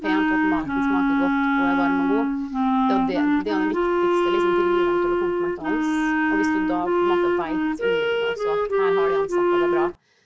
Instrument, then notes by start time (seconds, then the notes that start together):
clarinet
0.00 D#4
0.65 C#4
2.51 C4
3.11 D4
3.44 D#4
3.72 F4
5.61 D#4
6.83 F4
7.43 D#4
7.78 A#4
8.36 G#4
8.69 G4
9.28 F4